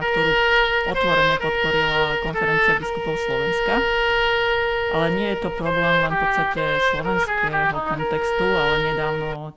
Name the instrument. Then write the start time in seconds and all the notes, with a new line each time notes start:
oboe
0.00 A#4
0.94 C5
1.39 A#4
2.33 A4
2.81 A#4
5.64 C5
6.09 G4
6.56 C5
7.04 A#4
7.27 G#4
7.51 G4
7.73 D#4
7.98 A#4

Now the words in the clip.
a ktorú otvorene podporila konferencia biskupov Slovenska. Ale nie je to problém len v podstate slovenského kontextu, ale nedávno